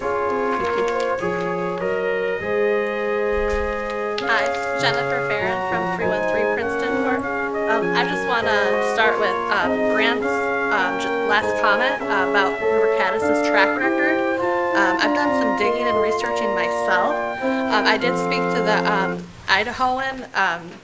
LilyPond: <<
  \new Staff \with { instrumentName = "trumpet" } { \time 4/4 \tempo 4 = 100 cis''2. dis''4~ | dis''2. f''4~ | f''4 ais''4 gis''4 fis''4 | f''8 dis''8 gis''4 dis''4 cis''4 |
dis''4 f''4 g''4 gis''4 | e''2 f''4 g''4 | a''4 ais''4 c'''4 ais''4~ | ais''8 g''4. f''2 | }
  \new Staff \with { instrumentName = "horn" } { \time 4/4 gis'4 ais'8 c''8 cis''2 | c''2. cis''4~ | cis''2 c''4 ais'4 | gis'4. ais'8 c''4 ais'4 |
gis'2 ais'4 c''4 | gis'4 cis''4 d''4 c''4~ | c''4 d''4 dis''4 d''4~ | d''4 c''8 ais'8 a'2 | }
  \new Staff \with { instrumentName = "trombone" } { \time 4/4 f'2 gis'4 ais'4 | gis'1~ | gis'4 fis'4 dis'4 cis'4~ | cis'2 gis'8 fis'8 f'4 |
dis'4 cis'2 dis'4 | cis'4 a'2 g'4 | f'1~ | f'4 e'4 c'2 | }
  \new Staff \with { instrumentName = "tuba" } { \time 4/4 cis'8 c'8 ais4 f4 fis4 | gis2. cis'4 | cis4 fis8 f8 fis8 gis8 ais8 c'8 | cis'4 f8 fis8 gis4 ais4 |
c'4 cis'4 ais4 gis4 | cis'4 a4 d'4 e'4 | f'8 e'8 d'8 c'8 ais8 a8 ais4~ | ais4 c'4 f2 | }
>>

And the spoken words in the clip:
Thank you. Hi, Jennifer Farron from 313 Princeton Court. Um, I just want to start with um, Grant's um, j- last comment uh, about River Caddis's track record. Um, I've done some digging and researching myself. Um, I did speak to the um, Idahoan, um,